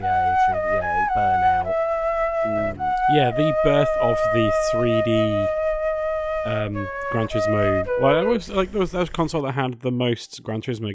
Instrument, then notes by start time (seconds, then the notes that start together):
flute
0.00 F#5
0.53 D#5
0.80 G#5
1.08 F#5
1.63 E5
2.77 F#5
3.30 D#5
6.73 C#5
7.30 D#5
7.85 B4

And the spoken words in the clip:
GTA, three yeah, Burnout. Mm. Um, Yeah, the birth of the 3D um, Gran Turismo. Well, that was like that was that was console that had the most Gran Turismo